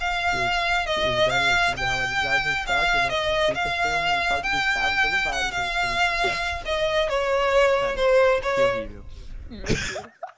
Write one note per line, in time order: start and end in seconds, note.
0.00 0.86 F5
0.86 1.29 D#5
1.29 1.74 F5
1.76 2.65 G5
2.66 3.09 F5
3.09 3.54 D#5
3.54 4.43 F5
4.43 5.32 G5
5.32 5.51 F#5
5.51 6.62 F5
6.65 7.09 D#5
7.09 7.96 C#5
7.96 8.40 C5
8.42 8.87 C#5